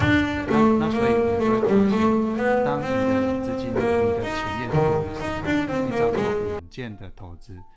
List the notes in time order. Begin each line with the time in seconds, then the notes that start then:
0.00 D4
0.49 A3
0.93 A#3
1.39 A3
1.67 G3
1.91 A3
2.36 B3
2.81 C4
3.79 A#3
4.22 D#4
4.72 D#3
5.20 D#4
5.45 D4
5.68 C4
5.90 A#3
6.15 G#3